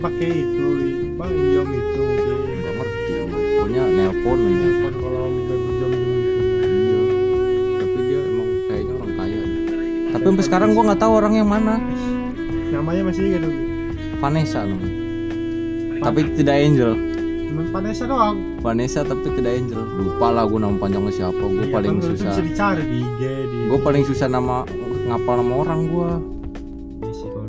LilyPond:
\new Staff \with { instrumentName = "viola" } { \time 4/4 \tempo 4 = 73 f'4. fis'8 gis'4 ais'4 | gis'8 fis'8 f'4 fis'2~ | fis'2. e'4~ | e'2 b4 e'4~ |
e'4 dis'4 e'2~ | e'2. fis'4 | g'4 fis'2 dis'4 | gis'2 fis'2 | }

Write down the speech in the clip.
pakai itu apa idiom itu mungkin. Nggak ngerti gua. Pokoknya nelpon aja. Telepon kalau sampai berjam-jam gitu mah iya. Tapi dia emang kayaknya orang kaya dah. tapi sampai sekarang gua nggak tahu orang yang mana. Namanya masih tapi Vanessa namanya. Tapi tidak Angel. Cuman Vanessa doang. Vanessa tapi tidak Angel. Lupa lah gue nama panjangnya siapa. Gue Iya, paling kan susah. bisa dicari di IG di gue paling susah nama ngapal nama orang gue SD sih kalau